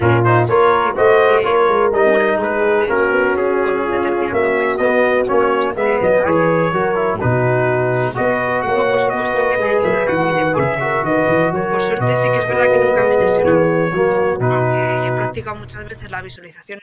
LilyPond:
<<
  \new Staff \with { instrumentName = "trumpet" } { \time 4/4 \tempo 4 = 125 ais'8 c''8 cis''4 dis''4 cis''4 | dis''4 b'4 ais'4 gis'4~ | gis'4 e''4 dis''4 cis''4 | e''8 dis''8 cis''2 b'4~ |
b'4 dis''4 fis''4 dis''4~ | dis''8 e''8 fis''4 e''4 dis''4 | cis''4 dis''2. | cis''2 b'2 | }
  \new Staff \with { instrumentName = "horn" } { \time 4/4 f'4 ais'4 c''4 ais'4~ | ais'4 gis'4 fis'2 | f'4 fis'2. | b'2 ais'4 fis'4~ |
fis'4 b'4 cis''4 b'4~ | b'2~ b'8 ais'8 b'4 | ais'4 b'4 fis'4 gis'4~ | gis'4 fis'2. | }
  \new Staff \with { instrumentName = "trombone" } { \time 4/4 cis'8 dis'8 f'4 fis'4 f'4 | dis'2 cis'2~ | cis'2 b4 cis'4 | b4 gis'4 fis'8 e'8 dis'4~ |
dis'4 fis'2. | gis'4 fis'4 gis'8 fis'4.~ | fis'2 b2~ | b4 ais4 dis'2 | }
  \new Staff \with { instrumentName = "tuba" } { \time 4/4 ais,4 ais4 a4 ais8 gis8 | g4 gis4 ais8 b8 cis'4~ | cis'4 ais4 b4 ais4 | gis8 fis8 e4 fis4 b,4~ |
b,4 b4 ais4 b8 ais8 | gis8 fis8 e8 dis8 cis4 dis8 e8 | fis4 b,4 b8 ais8 gis8 fis8 | e4 fis4 b,2 | }
>>